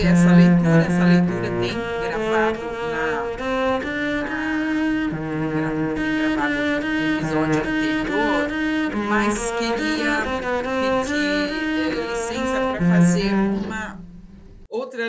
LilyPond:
\new Staff \with { instrumentName = "cello" } { \time 4/4 \tempo 4 = 141 f4. e8 f4 ais,4 | ais4 a4 ais2 | c'4 d'4 dis'2 | dis2 dis'4 d'4 |
dis'4 dis4 dis'4 d'4 | dis'4 gis4 ais4 dis'8 d'8 | c'8 b8 c'4 d'4 dis'4 | ais4 c'4 f4 g4 | }